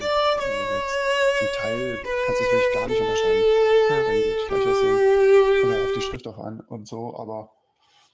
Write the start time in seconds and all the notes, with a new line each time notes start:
0.00 D5
0.39 C#5
2.04 B4
2.88 A4
4.49 G4